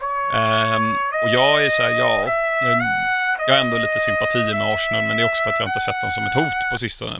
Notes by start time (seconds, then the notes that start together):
0.00 C#5
1.12 D#5
2.25 E5
2.80 F#5
3.38 D#5
4.51 E5
5.65 F#5